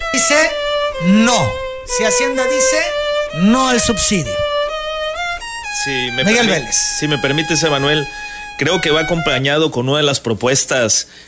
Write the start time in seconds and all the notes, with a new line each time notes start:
0.00 E5
0.47 D5
0.92 C5
1.88 B4
2.33 C5
2.81 D5
3.29 D#5
4.25 D5
4.68 D#5
5.15 F5
5.40 A#5
5.63 G#5
6.06 G5
6.54 G#5
8.68 F#5
9.16 F5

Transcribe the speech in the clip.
Dice no. Si Hacienda dice no al subsidio. Si me Miguel Vélez. Si me permites, Emanuel, creo que va acompañado con una de las propuestas